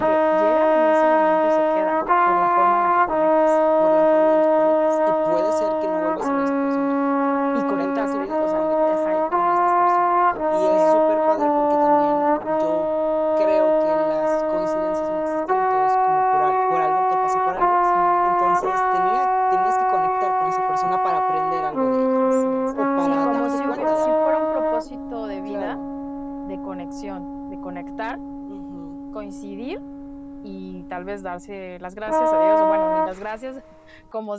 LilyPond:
\new Staff \with { instrumentName = "trombone" } { \time 4/4 \tempo 4 = 58 dis'2 f'4 dis'4~ | dis'2 cis'2 | dis'4 f'4 dis'4 d'4 | dis'2. fis'4~ |
fis'4 f'4 fis'2~ | fis'4 c'4 cis'4 dis'4 | cis'1~ | cis'2. dis'4 | }